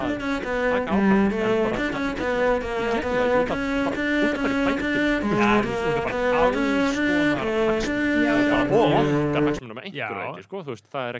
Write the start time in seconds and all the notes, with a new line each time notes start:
0.00 D4
0.20 C#4
0.44 B3
0.90 G3
1.30 A3
1.76 D4
1.92 C#4
2.19 B3
2.61 A#3
3.02 B3
3.49 C#4
3.95 D4
4.35 C#4
4.80 D4
5.22 G#3
5.63 A#3
6.10 B3
6.53 C#4
6.94 D4
7.39 A3
7.85 D4
8.69 D3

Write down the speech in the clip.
að taka ákvarðanir, en bara það, við getum það ekki, við Já. getum það ekki út af, bara, út af hverju? Bændunum? Já, þú veist, út af bara alls konar hagsmunum. Já. og Já, bara og mjög okkar hagsmunum með einhverju ekki, sko, þú veist, það er